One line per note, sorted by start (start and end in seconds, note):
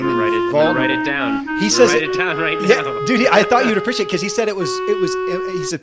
0.00 0.56 F4
0.57 1.14 D#4
1.14 1.43 C#4
1.43 1.71 D#4
1.71 2.00 F4
2.02 2.27 F#4
2.27 4.56 G#4
4.58 5.72 F#4